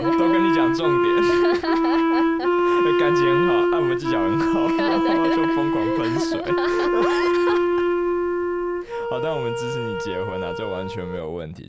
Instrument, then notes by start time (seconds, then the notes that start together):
clarinet
0.00 E4
0.79 F4
1.63 E4
2.41 F4
4.01 E4
6.45 F4
8.84 A#4